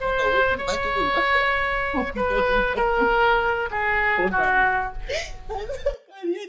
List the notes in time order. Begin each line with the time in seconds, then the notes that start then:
0.00 C5
0.57 C#5
2.16 B4
2.76 A#4
3.70 G#4
4.31 F#4